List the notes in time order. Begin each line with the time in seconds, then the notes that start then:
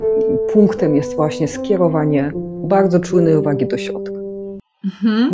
0.00 A3
0.77 B3
1.52 C4
2.33 F3
3.08 G3